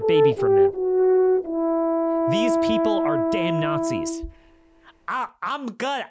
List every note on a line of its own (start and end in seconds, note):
0.00 0.36 A4
0.37 0.72 G4
0.73 1.44 F#4
1.44 4.29 E4